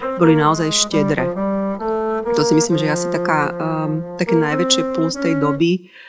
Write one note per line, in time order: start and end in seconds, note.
0.00 0.21 C4
0.22 0.44 A#3
0.45 0.90 G#3
0.91 1.13 G3
1.16 1.34 F3
1.34 1.78 G3
1.78 2.23 A3
2.23 2.67 A#3
2.67 4.24 F3
4.25 4.48 A#3
4.48 5.13 C4
5.13 5.57 C#4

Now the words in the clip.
boli naozaj štedre. To si myslím, že je asi taká, um, také najväčšie plus tej doby,